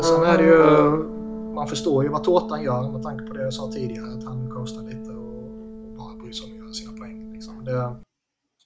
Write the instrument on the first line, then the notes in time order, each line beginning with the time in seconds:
bassoon
0.00 E3
0.26 F#3
0.58 D3
0.87 A3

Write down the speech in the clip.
Sen är det ju... Man förstår ju vad Tårtan gör med tanke på det jag sa tidigare. Att han coastar lite och, och bara bryr sig om att göra sina poäng. Liksom. Det,